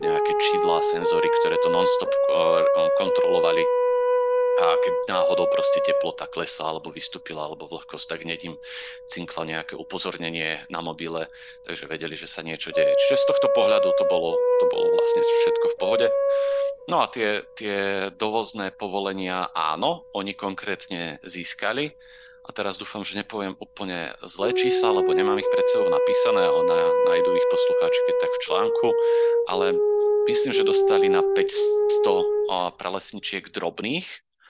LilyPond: \new Staff \with { instrumentName = "horn" } { \time 4/4 \tempo 4 = 59 gis'4 ais'8 b'8 cis''4 b'4~ | b'4 cis''4 b'2~ | b'1~ | b'8 cis''4. b'8 ais'4 cis''8~ |
cis''8 b'2.~ b'8~ | b'1 | fis'4 b'2. | ais'4 gis'4 g'4 gis'4 | }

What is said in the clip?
nejaké čidlá, senzory, ktoré to non-stop eh, kontrolovali a keď náhodou proste teplota klesla alebo vystúpila alebo vlhkosť, tak hneď im cinkla nejaké upozornenie na mobile, takže vedeli, že sa niečo deje. Čiže z tohto pohľadu to bolo, to bolo vlastne všetko v pohode. No a tie, tie dovozné povolenia, áno, oni konkrétne získali, a teraz dúfam, že nepoviem úplne zlé čísla, lebo nemám ich pred sebou napísané, ale na, nájdú ich poslucháči keď tak v článku, ale myslím, že dostali na 500 pralesničiek drobných